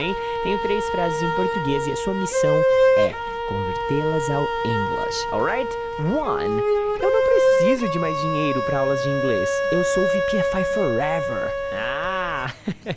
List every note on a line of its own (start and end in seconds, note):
0.00 2.31 A#4
2.31 3.09 C5
3.12 6.23 A#4
6.23 7.00 G#4
7.00 7.78 C5
7.79 12.46 C#5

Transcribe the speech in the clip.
hein? Tenho três frases em português e a sua missão é convertê-las ao English, alright? One, eu não preciso de mais dinheiro para aulas de inglês. Eu sou VPFI Forever. Ah!